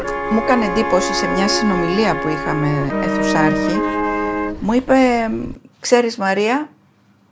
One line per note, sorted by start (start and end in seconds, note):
0.00 2.88 C#3
0.00 2.88 F4
0.00 2.90 G#4
0.00 2.88 C#5
2.88 3.71 G3
2.88 4.52 D#4
2.88 3.72 A#4
2.88 3.70 D#5
3.72 4.55 G#3
3.72 4.54 G#4
3.72 4.55 C5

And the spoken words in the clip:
Μου έκανε εντύπωση σε μια συνομιλία που είχαμε αιθουσάρχη. Μου είπε, ξέρεις Μαρία,